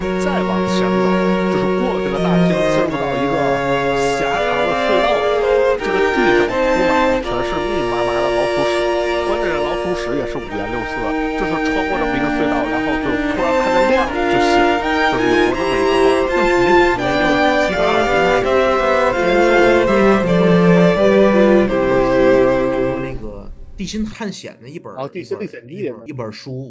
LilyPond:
<<
  \new Staff \with { instrumentName = "violin" } { \time 4/4 \tempo 4 = 83 cis''2. dis''4 | f''1 | g''4 a''4 ais''2~ | ais''2~ ais''8 g''4.~ |
g''2~ g''8 a''8. gis''16 f''8~ | f''8 g''8 gis''8 ais''4 a''4 g''8~ | g''8 f''4 e''4 f''4 e''8 | d''2 c''2 | }
  \new Staff \with { instrumentName = "violin" } { \time 4/4 ais'2.~ ais'8 c''8 | cis''2 d''4. c''8 | ais'4 c''4 d''2~ | d''2~ d''8 ais'4.~ |
ais'2~ ais'8 c''4 ais'8~ | ais'4. c''2 d''8~ | d''4. c''2~ c''8~ | c''4 b'4 g'2 | }
  \new Staff \with { instrumentName = "viola" } { \time 4/4 fis'1 | gis'2~ gis'8. g'16 gis'4 | g'8 f'8 dis'4 f'2~ | f'2~ f'8 dis'4.~ |
dis'8 ais4 dis'2 f'8~ | f'8 dis'8 f'8 g'4 f'4 d'8~ | d'8 g'2 f'4 g'8 | a'4 g'8 f'8 e'2 | }
  \new Staff \with { instrumentName = "cello" } { \time 4/4 fis2. f8 dis8 | cis2 b8 c'8 ais4 | dis'8 d'8 c'4 ais2~ | ais2~ ais8 dis'4.~ |
dis'8 d'4 dis'8 d'8 c'4 d'8~ | d'8 dis'4 e'4 f'4 b8~ | b8 a8 b8 c'8 b8 a4 g8 | f4 g4 c2 | }
>>